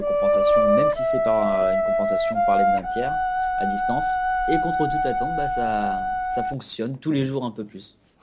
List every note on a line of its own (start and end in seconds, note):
0.00 0.94 D5
0.94 2.33 E5
2.33 2.80 F5
2.81 6.54 F#5